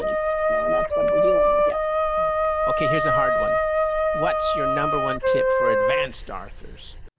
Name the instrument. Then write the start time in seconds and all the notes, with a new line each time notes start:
flute
0.00 D#5
0.89 D5
1.71 D#5
5.22 C5